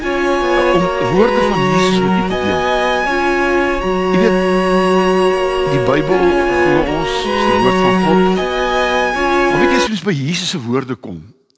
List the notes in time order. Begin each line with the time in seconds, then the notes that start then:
0.00 C#4 F4 C#5 G#5
0.41 B3
0.76 A#3 F#4 A#5
1.14 G#3 B4
1.55 F#3 C#5
1.94 A#4
2.29 B3 D#5 G#5
3.05 C#4 F4 C#5
3.80 F#3 F#4 A#5
5.31 A#3
6.09 C#4 F4 G#5
6.48 B3
6.86 A#3 F#4 A#5
7.23 G#3 B4
7.61 F#3 C#5
8.01 A#4
8.35 B3 D#5 G#5
9.14 C#4 F4 C#5
9.55 B4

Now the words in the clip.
eh, om woorde van Jesus met u te deel. Jy weet die Bybel glo ons is die woord van God. Maar weet jy jy by Jesus se woorde kom,